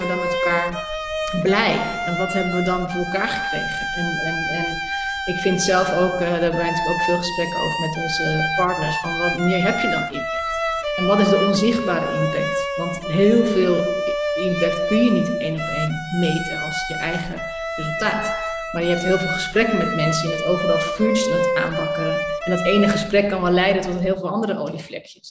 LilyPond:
\new Staff \with { instrumentName = "violin" } { \time 4/4 \tempo 4 = 83 c''4 dis''4 f''2 | g''1~ | g''4 a''4 ais''4 g''4 | a''8 g''8 f''4 e''4 d''4 |
cis''2 d''2~ | d''4. e''8 fis''2 | e''2 fis''4 e''4 | d''4 c''4 d''4 e''4 | }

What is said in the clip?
we dan met elkaar blij en wat hebben we dan voor elkaar gekregen. En, en, en ik vind zelf ook, uh, daar hebben wij natuurlijk ook veel gesprekken over met onze partners, van wanneer heb je dan impact? En wat is de onzichtbare impact? Want heel veel impact kun je niet één op één meten als je eigen resultaat. Maar je hebt heel veel gesprekken met mensen. Je bent overal vuurtjes aan het aanbakkeren. En dat ene gesprek kan wel leiden tot heel veel andere olievlekjes.